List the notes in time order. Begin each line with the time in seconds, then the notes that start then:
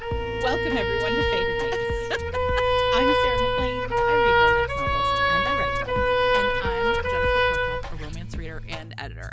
0.00 A#4
2.32 B4
3.90 A#4
4.68 C#5
5.87 B4
6.63 A#4
7.03 B4